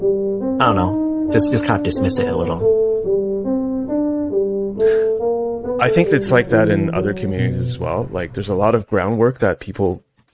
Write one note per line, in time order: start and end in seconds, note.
0.00 0.40 G3
0.40 0.62 C4
0.63 0.84 D4
0.84 1.27 D#4
1.27 1.93 D4
1.95 2.15 C4
2.15 2.58 B3
2.60 3.03 A3
3.04 3.44 G3
3.44 3.88 C4
3.88 4.30 D4
4.30 4.74 G3
4.77 5.19 A3
5.19 5.63 A#3
5.64 5.84 B3
5.84 6.04 A3
6.04 6.26 G3
6.26 6.48 F#3
6.49 6.93 E3
6.95 7.37 F#3
7.37 7.80 B2